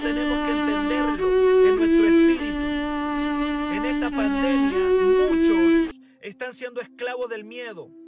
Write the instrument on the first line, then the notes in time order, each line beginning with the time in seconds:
viola
0.00 D4
1.18 F#4
1.77 E4
2.38 D4
4.12 C#4
4.70 F#4
5.28 E4